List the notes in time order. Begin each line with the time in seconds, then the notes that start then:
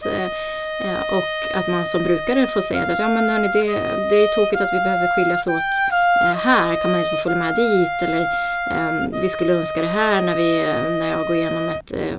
0.01 D#5
2.73 F5
3.66 D#5
4.53 F5
5.47 G5
5.90 F5
6.34 D#5
7.26 F5
9.11 D#5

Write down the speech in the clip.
Eh, Eh, Och att man som brukare får säga att ja, men hörni, det, det är tokigt att vi behöver skiljas åt eh, här. Kan man inte få följa med dit? Eller vi skulle önska det här när, vi, när jag går igenom ett